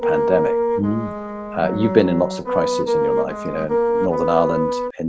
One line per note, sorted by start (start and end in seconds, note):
0.00 0.81 A#3
0.81 1.60 G#3
1.60 2.42 F#3
2.44 2.85 B3
2.85 3.25 A#3
3.25 3.67 G#3
3.68 4.09 A#3
4.10 4.91 B3